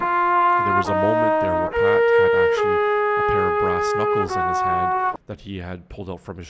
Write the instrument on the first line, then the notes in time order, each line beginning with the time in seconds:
trombone
0.00 F4
0.85 D#4
1.71 A#4
2.56 G#4
4.28 F#4